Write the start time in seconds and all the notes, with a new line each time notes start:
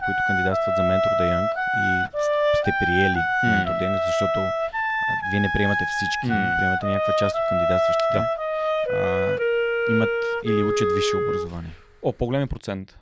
0.00 F#5
0.51 E5
1.55 F#5
2.13 D5
2.63 G5
3.14 F#5
3.65 E5
4.72 A5
5.21 G#5
6.28 F#5
6.81 D#5
7.33 E5
8.37 D#5
8.86 B4
9.38 A#4
10.43 G#4